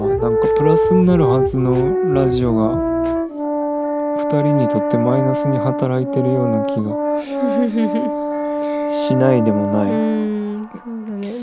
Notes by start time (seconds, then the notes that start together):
0.00 G4
0.18 A4
1.07 G4
1.52 F#4
2.44 E4
3.28 D4
5.94 C#4
6.83 D4
7.24 C#4
7.68 D4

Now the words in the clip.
なんかプラスになるはずのラジオが 2人にとってマイナスに働いてるような気が しないでもない、うん。そうだね。